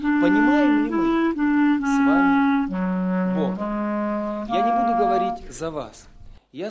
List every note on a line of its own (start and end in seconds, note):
0.00 0.88 D4
0.88 1.33 E4
1.34 1.79 D4
1.79 2.68 C#4
2.68 3.56 F#3
3.56 4.45 G#3
4.48 5.37 A#3